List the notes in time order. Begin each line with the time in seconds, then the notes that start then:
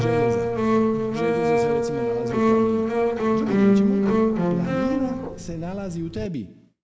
0.00 A#3
0.56 A3
1.15 A#3
2.32 A3
2.88 A#3
3.18 A3
3.49 G3
4.08 A3
4.37 F3
4.65 C4